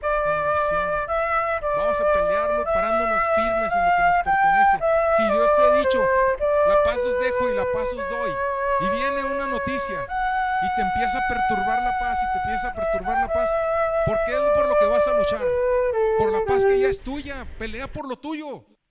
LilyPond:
\new Staff \with { instrumentName = "flute" } { \time 4/4 \tempo 4 = 113 d''2 e''4 d''4~ | d''4 e''2 f''4 | g''4 e''4 d''4 c''4 | d''4 b'2 cis''4~ |
cis''2. fis''4~ | fis''1 | e''8 fis''16 g''16 e''2 d''4~ | d''4 b'4 a'4 g'4 | }